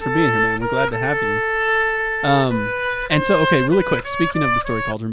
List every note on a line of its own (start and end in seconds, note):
0.00 0.60 A4
0.60 0.91 A#4
0.92 2.46 A4
2.49 3.09 B4
3.09 3.70 C5
3.70 4.01 B4
4.04 4.33 C#5
4.33 4.64 D5
4.64 4.94 C#5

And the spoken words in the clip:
for being here, man. We're glad to have you. Um, and so, okay, really quick. Speaking of the story cauldron,